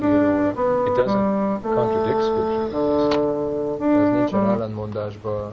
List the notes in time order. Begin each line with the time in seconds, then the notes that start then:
0.00 D4
0.55 B3
1.05 G3
1.63 A3
2.71 D3
3.78 D4
4.31 G3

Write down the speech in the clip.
ír róla. It doesn't contradict Scripture what they say. Ez nincsen ellentmondásban